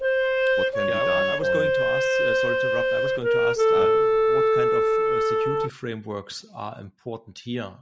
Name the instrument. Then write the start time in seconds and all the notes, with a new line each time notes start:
clarinet
0.00 C5
0.72 C#5
1.40 C5
3.21 A#4
3.56 A4